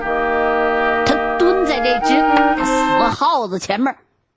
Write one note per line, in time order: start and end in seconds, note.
0.00 2.01 D#3
0.00 1.99 A#3
0.00 1.70 G4
0.00 1.74 D#5
1.72 2.00 G#4
1.72 1.99 F5
1.99 3.12 D#4
1.99 2.27 D#4
1.99 2.56 A#4
1.99 2.56 G5
2.27 2.55 D4
2.56 3.12 C4
2.56 3.12 C5
2.56 3.12 A5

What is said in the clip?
他蹲在这只大。死耗子前面，